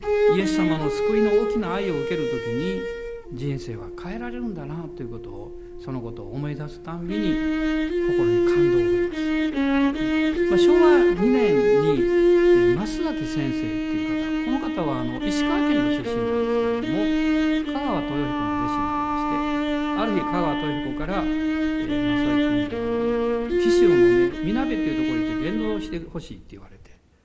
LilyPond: \new Staff \with { instrumentName = "viola" } { \time 4/4 \tempo 4 = 74 gis'8 dis'8 gis'4 ais'2 | f'1~ | f'8. dis'4 f'4. dis'8 cis'16~ | cis'16 dis'8 f'4 gis'4 f'4 dis'16~ |
dis'2~ dis'8. d'4 ais16~ | ais8. dis'4 d'2~ d'16~ | d'2 dis'4 d'4 | ais4 f'4 dis'2 | }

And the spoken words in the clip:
イエス様の救いの大きな愛を受けるときに人生は変えられるんだなということを、そのことを思い出すたんびに心に感動を覚えます。ね まあ、昭和2年に 増崎先生っていう方、この方はあの石川県の出身なんですけれども、香川豊彦の弟子になりまして、ある日香川豊彦からえー、正井君あの紀州のねみなべっていうところに行って伝道してほしいって言われて